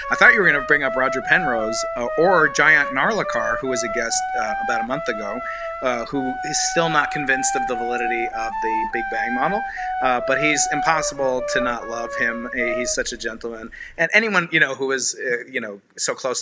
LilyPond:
\new Staff \with { instrumentName = "flute" } { \time 4/4 \tempo 4 = 148 cis''4 dis''4 e''4 fis''4 | e''4 dis''4 cis''2 | d''4 e''4 fis''4 g''4 | e''2. fis''4~ |
fis''2 g''4 fis''4~ | fis''8 g''8 a''4 g''2 | fis''4 e''4 fis''4 d''8 cis''8 | d''4 cis''2 dis''4 | }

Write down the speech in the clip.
I thought you were going to bring up Roger Penrose uh, or Jayant Narlikar, who was a guest uh, about a month ago, uh, who is still not convinced of the validity of the Big Bang model. Uh, but he's impossible to not love him. He's such a gentleman, and anyone you know who is uh, you know so close